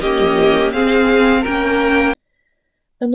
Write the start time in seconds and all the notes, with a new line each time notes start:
0.00 A#3 C#4 G4 D#5
0.72 C4 G#4 F5
1.41 A#3 C#4 A#4 G5